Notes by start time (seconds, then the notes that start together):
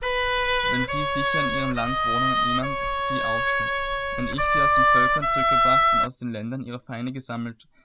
0.02 B4
0.87 C#5
1.75 D#5
2.62 C#5
4.36 D5
5.21 E5